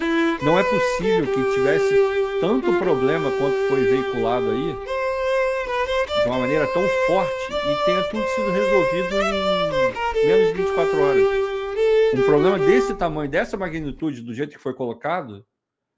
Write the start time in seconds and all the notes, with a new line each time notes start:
0.00 E4
0.39 B4
1.02 A4
1.25 G4
2.62 F4
2.84 G4
4.86 C5
5.67 B4
5.86 C5
6.08 D5
6.32 C5
7.50 D5
8.14 C5
9.11 D5
9.21 E5
9.31 D5
9.71 C5
9.94 A#4
10.14 A4
10.56 G4
11.75 A4
12.16 G4
12.36 F#4
12.57 G4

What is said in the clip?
não é possível que tivesse tanto problema quanto foi veiculado aí, de uma maneira tão forte, e tenha tudo sido resolvido em menos de 24 horas. Um problema desse tamanho, dessa magnitude, do jeito que foi colocado,